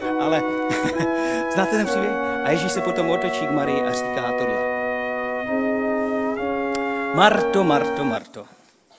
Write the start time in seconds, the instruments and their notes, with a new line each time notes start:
0.00 tuba D#4, trombone F#4, horn B4, trumpet F#5
0.91 trombone E4, tuba E4, trumpet G#5
1.81 tuba A#3, trombone C#4, horn C#5, trumpet F#5
2.73 trombone F#4, trumpet E5
3.62 tuba B3, horn B4, trumpet D#5
5.46 tuba C4, trombone D#4, horn G#4
6.36 trombone C#4, tuba C#4, trumpet F5
7.26 tuba A#3, horn A#4, trumpet G5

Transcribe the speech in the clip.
Ale znáte ten příběh? A Ježíš se potom otočí k Marii a říká tohle. Marto, Marto, Marto,